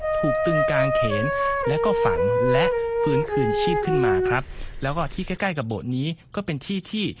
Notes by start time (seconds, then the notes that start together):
0.00 D#5
1.09 C#5
1.63 A#4
2.16 B4
2.71 A#4
3.28 G#4
3.82 F#4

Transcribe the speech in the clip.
ถูกตึงกางเขนและก็ฝังและฟื้นคืนชีพขึ้นมาครับแล้วก็ที่ใกล้ ๆ กับโบสถ์นี้ก็เป็นที่ที่